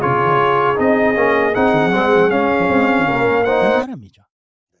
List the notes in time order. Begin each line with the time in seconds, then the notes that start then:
0.00 C#3 F4 G#4 C#5
0.75 C4 D#4 D#5
1.15 A#3 C#4
1.54 C4 D#4 F#5
1.91 G#3 C4
2.30 C#4 F5
2.68 C4
3.06 A#3 A#4
3.43 D#4 C5 F#5